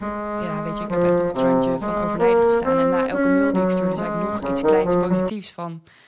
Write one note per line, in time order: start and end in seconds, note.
0.00 0.89 G#3
0.89 1.33 F3
1.33 1.77 C3
1.81 2.18 G#3
2.18 2.62 A#3
2.64 3.08 C4
3.12 3.53 C#4
3.53 3.95 F#3
3.95 4.40 G#3
4.41 4.62 C#3
4.62 4.84 D#3
4.84 5.06 F3
5.09 5.30 F#3